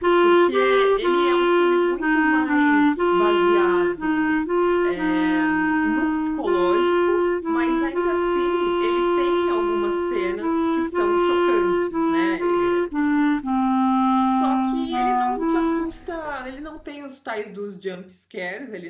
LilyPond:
\new Staff \with { instrumentName = "clarinet" } { \time 4/4 \tempo 4 = 121 f'4 g'4 f'2 | dis'4 d'4 f'2 | dis'4 f'4 dis'2~ | dis'4 f'2 e'4 |
f'1~ | f'4 e'4 f'2 | e'4 f'4 d'4 c'4~ | c'2 b4 e'4 | }